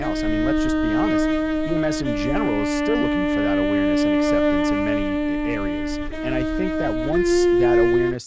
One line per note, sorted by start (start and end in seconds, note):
0.00 2.03 D#4
2.03 6.10 D4
6.11 7.12 D#4
7.12 8.14 F4